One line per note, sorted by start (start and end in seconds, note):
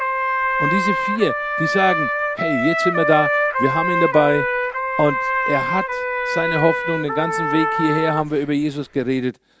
0.00 1.18 C5
1.19 2.36 D5
2.37 2.94 E5
2.94 3.52 D5
3.53 4.12 C5
4.12 4.71 B4
4.73 5.88 C5
5.88 7.05 B4
7.07 8.25 A4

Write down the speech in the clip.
Und diese vier, die sagen, hey, jetzt sind wir da, wir haben ihn dabei und er hat seine Hoffnung, den ganzen Weg hierher haben wir über Jesus geredet